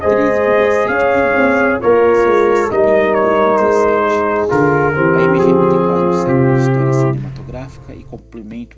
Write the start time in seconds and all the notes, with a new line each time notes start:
0.00 G#3 G#4 C5 D#5
0.87 C#4 C#5 F5
1.34 C4
1.79 A#3 F4 A#4 C#5
2.25 G#3
2.70 G3 D#4 A#4 D#5
3.14 C#5
3.57 G#3 C5
4.06 G#4
4.48 D3 F4 A#4
4.92 E3 C4 G4
5.38 F3 G#4
5.82 F4
6.26 C3 G4
6.74 E4